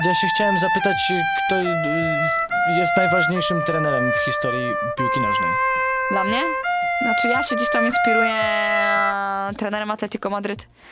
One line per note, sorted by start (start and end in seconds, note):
0.00 0.80 A5
0.80 1.63 G5
1.64 2.47 E5
2.50 3.33 F5
3.34 4.97 D5
4.97 6.63 C5
6.63 7.46 F5
7.48 7.90 D5
7.92 8.30 F5
8.30 9.13 E5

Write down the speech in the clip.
Ja się chciałem zapytać, kto jest najważniejszym trenerem w historii piłki nożnej? Dla mnie? znaczy ja się gdzieś tam inspiruję e, trenerem Atletico Madryt.